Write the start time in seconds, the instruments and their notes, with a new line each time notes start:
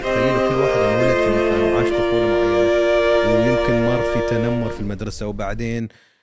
0.00 cello C4, viola G4, violin C5 D#5
0.51 cello A#3
0.97 cello A3, viola F4
1.90 cello A#3, violin A#4 D5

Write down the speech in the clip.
تخيلوا كل واحد انولد في مكان وعاش طفولة معينة ويمكن مر في تنمر في المدرسة وبعدين